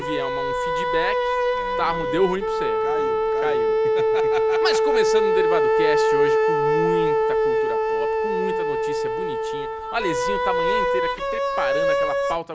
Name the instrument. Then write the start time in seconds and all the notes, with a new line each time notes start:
violin
0.00 B4
2.40 A4
9.99 B4
11.19 C#5